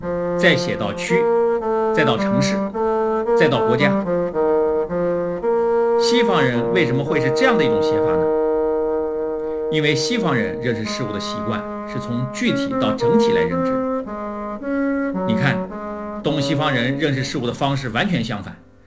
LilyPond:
\new Staff \with { instrumentName = "bassoon" } { \time 4/4 \tempo 4 = 111 f2 ais4 a4 | g4 a4 ais8 a8 g8 f8 | dis4 f4 ais2 | ais,4 dis2.~ |
dis1 | gis2. cis'8 c'8 | ais4 c'4 gis4 cis'4 | fis4 gis4 cis2 | }